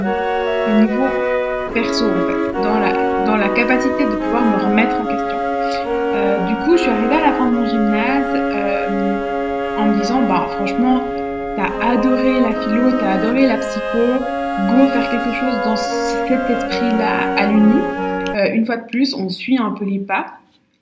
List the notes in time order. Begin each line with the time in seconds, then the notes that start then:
0.00 A#3 F#4 C#5 F#5
0.44 E5
0.86 B3 B4 D#5
1.71 C#4 E4 G#4 C#5
2.52 A#3 C#4 F#4 F#5
3.35 B3 D#4 D#5
4.18 C4 G#4 G#5
4.61 F#5
5.03 C#4 F5
5.84 A#3 A#4 F#5
6.70 C4 D#4 G#4
7.50 C#4 F5
9.18 C#3
11.68 G#3 C4 D#5
12.52 C4 D#4
13.35 G#3 G#4 C5
14.19 C#4 C#5 F5
15.43 B3
15.85 A#3 C#4
16.28 G#3 C5
16.67 F#3 A#4 F#5
17.50 F3 G#4 G#5
17.94 F#3 A#4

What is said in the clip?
au niveau perso en fait, dans la dans la capacité de pouvoir me remettre en question. du coup, je suis arrivée à la fin de mon gymnase en me disant, bah franchement, t'as adoré la philo, t'as adoré la psycho, go faire quelque chose dans cet esprit-là à l'uni. Euh, une fois de plus, on suit un peu les pas.